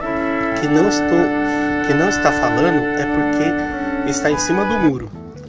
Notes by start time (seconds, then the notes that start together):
0.00 C#4 E4 A4 E5
0.60 D4 F#5
1.85 D3
3.06 D4
3.70 C#4
4.28 B3 B4 G#5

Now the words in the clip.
que não estou, que não está falando é porque está em cima do muro.